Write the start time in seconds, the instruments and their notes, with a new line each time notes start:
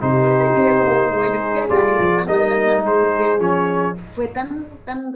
0.00 tuba C3, trombone D#4, horn G4, trumpet C5
0.55 tuba C4
0.86 tuba A#3
1.11 tuba G#3, horn G#4
1.69 tuba G3, trombone F4, trumpet D5
1.99 tuba F3
2.26 tuba G3, trombone D#4, horn A#4, trumpet D#5
2.82 tuba G#3, horn G#4, trumpet C5
3.38 tuba F3, trombone C#4, trumpet C#5